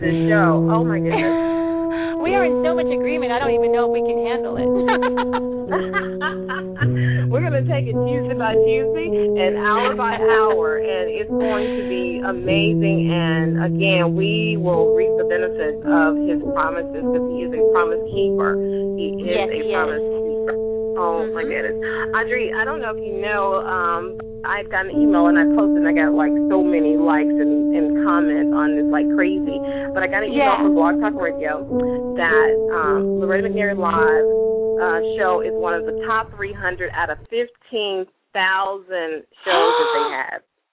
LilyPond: \new Staff \with { instrumentName = "tuba" } { \time 4/4 \tempo 4 = 53 e4 e'4 b4 ais4 | b4 fis4 b,4 b8 a8 | gis4 a4 b4 e4~ | e4 a4 d'8 cis'8 b8 a8 |
g4 a2.~ | a2 d'2~ | d'2 cis'4 d'8 cis'8 | b8 a8 g4 a2 | }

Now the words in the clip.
through this show. Oh my goodness. we are in so much agreement. I don't even know if we can handle it. We're going to take it Tuesday by Tuesday and hour by hour, and it's going to be amazing. And again, we will reap the benefits of his promises because he is a promise keeper. He is Yes, a he is. promise keeper. Oh my Mhm. goodness, Audrey, I don't know if you know, um, but I've got an email and I posted and I got like so many likes and, and comments on this like crazy. But I got an email Yeah. from Blog Talk Radio that um, Loretta McNary Live uh, show is one of the top 300 out of 15,000 shows that they have.